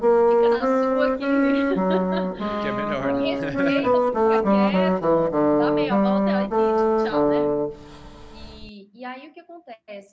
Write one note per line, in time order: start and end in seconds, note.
0.00 0.59 A#3
0.60 1.18 C4
1.19 1.75 C#4
1.75 2.34 F#3
2.39 2.96 G#3
2.96 3.53 C#3
3.53 3.82 C#4
3.82 4.11 B3
4.14 4.43 A3
4.44 4.72 G3
4.72 5.00 F#3
5.00 5.29 E3
5.31 5.89 D3
5.89 6.48 G3
6.50 7.09 A3
7.10 7.69 D3